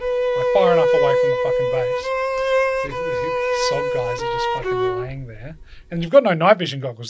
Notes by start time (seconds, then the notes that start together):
0.00 B4
2.02 C5
2.90 B4
4.18 A#4
4.64 F#4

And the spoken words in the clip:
like far enough away from the fucking base. These these SOG guys are just fucking laying there, and you've got no night vision goggles.